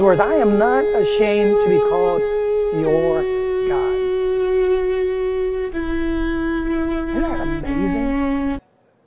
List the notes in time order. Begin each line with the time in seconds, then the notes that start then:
0.00 G#4
2.85 F#4
5.73 E4
7.63 C#4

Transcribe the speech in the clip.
words. I am not ashamed to be called your God. Isn't that amazing?